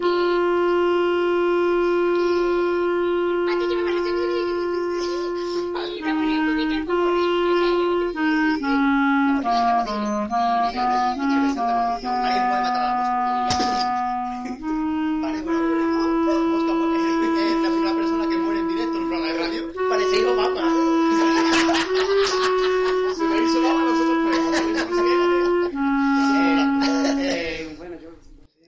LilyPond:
\new Staff \with { instrumentName = "clarinet" } { \time 4/4 \tempo 4 = 70 f'1~ | f'2. dis'4 | f'4. dis'8 cis'4 ais8 gis8 | ais8 b8 cis'8 ais8 b2~ |
b4 dis'4 e'2~ | e'2. fis'4 | e'4. fis'16 g'16 fis'4 e'4~ | e'4 f'4 cis'2 | }